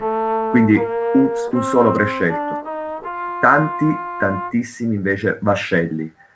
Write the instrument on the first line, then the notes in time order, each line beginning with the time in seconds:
trombone
0.00 A3
0.75 A#3
1.52 C4
2.28 D4
2.64 D#4
3.04 F4